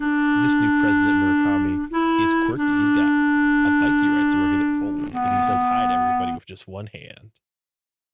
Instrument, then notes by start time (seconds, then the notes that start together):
clarinet
0.00 D4
1.90 E4
2.55 D4
5.11 B3